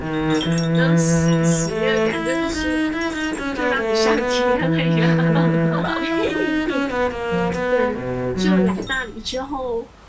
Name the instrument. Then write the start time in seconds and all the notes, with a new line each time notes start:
cello
0.00 D#3
0.44 E3
1.69 A3
2.11 E4
2.53 D#4
2.92 E4
3.12 D#4
3.38 C#4
3.56 B3
3.76 A3
4.18 B3
4.60 E3
5.85 E4
6.29 D#4
6.69 C#4
6.90 B3
7.11 A#3
7.52 B3
7.94 B2
8.34 F#3